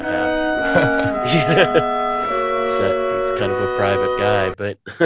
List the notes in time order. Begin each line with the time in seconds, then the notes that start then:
0.00 B3 D#4 D#5 F#5
0.58 A#3 C#4
1.11 G#3 B3 E5
2.26 A#3 F#4 C#5
3.38 B3 B4 D#5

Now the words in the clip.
a half. that he's kind of a private guy, but